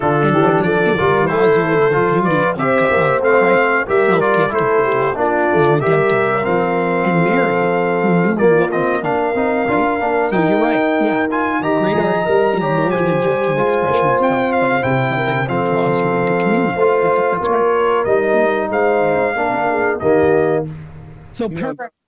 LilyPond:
<<
  \new Staff \with { instrumentName = "trumpet" } { \time 4/4 \tempo 4 = 93 a'4 d''4 c''4. d''8 | e''4 f''4 e''8 d''8 c''4 | d''4 e''4 f''2~ | f''4 d''8 dis''8 f''2 |
g''4. gis''8 ais''2 | gis''2 g''8 f''8 g''4 | f''2. cis''4 | dis''4 f''2 dis''4 | }
  \new Staff \with { instrumentName = "horn" } { \time 4/4 f'8 g'8 a'8 ais'8 a'4. b'8 | c''2 ais'4 a'8 g'8 | f'4 ais'2 a'4~ | a'4 f'4 ais'2~ |
ais'2 dis''4. cis''8 | c''2.~ c''8 ais'8 | a'2 c''4 ais'4~ | ais'4 c''4 ais'8 gis'8 g'4 | }
  \new Staff \with { instrumentName = "trombone" } { \time 4/4 d'4. f'8 e'4 f'4 | g'4 c'4 g'8 f'8 e'4 | d'4 g'4 c'2~ | c'4 ais8 c'8 d'8 dis'8 f'8 d'8 |
dis'4. f'8 g'8 gis'8 ais'8 g'8~ | g'4 f'2 e'4 | c'2 f'2 | dis'2 d'4 ais4 | }
  \new Staff \with { instrumentName = "tuba" } { \time 4/4 d8 e8 f8 g8 a4 f4 | c'8 ais8 a4 g4 a4 | ais8 a8 g4 f2~ | f4 ais4. c'8 d'8 ais8 |
dis'2 dis8 f8 g4 | f8 g8 gis8 ais8 c'4 c4 | f2 a4 ais4 | g4 gis4 ais4 dis4 | }
>>